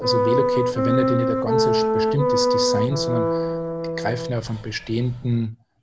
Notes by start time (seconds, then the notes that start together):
0.00 B3
0.74 C4
1.45 A3
2.16 B3
2.88 E3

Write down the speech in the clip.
Also Velocate verwendet ja nicht ein ganz bestimmtes Design, sondern die greifen ja auf einen bestehenden